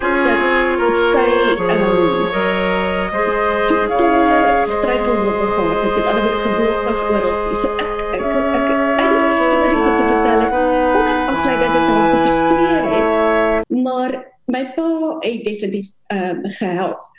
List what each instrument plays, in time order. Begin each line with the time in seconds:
0.00 bassoon C#4, clarinet F4, oboe G#4, flute C#5
0.39 bassoon C4
0.77 bassoon A#3, oboe A#4
1.16 oboe C5
1.55 bassoon F3, clarinet G#4, oboe C#5
2.31 bassoon F#3, clarinet A#4, flute D#5
3.11 bassoon G#3, clarinet G#4, oboe C5
3.88 bassoon C#3, oboe C#5, flute F5
4.66 bassoon G#3, oboe C5, flute D#5
8.17 bassoon C#4, oboe C#5, flute E5
8.97 clarinet E4
9.37 bassoon B3
9.72 bassoon A3, flute F#5
10.50 bassoon B3, clarinet D#4, oboe B4
11.30 bassoon E3, clarinet E4, flute G#5
12.82 bassoon A3, oboe C#5, flute E5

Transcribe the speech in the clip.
dat sy um, totale struikelblokke gehad het. Met ander woorde geblok was oral. So ek ek ek uit die stories wat sy vertel het, kon ek aflei dat dit haar gefrustreer het maar my pa het definitief ehm um, gehelp.